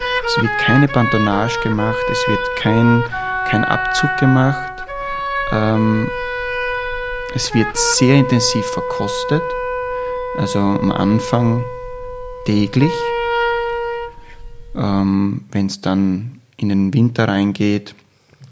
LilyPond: \new Staff \with { instrumentName = "oboe" } { \time 4/4 \tempo 4 = 136 b'8 ais'8 gis'4 cis''4 ais'4 | b'2 ais'4 fis'4~ | fis'2. cis''4~ | cis''4 b'2.~ |
b'4 gis'8 ais'8 b'2~ | b'1~ | b'1~ | b'4 ais'2. | }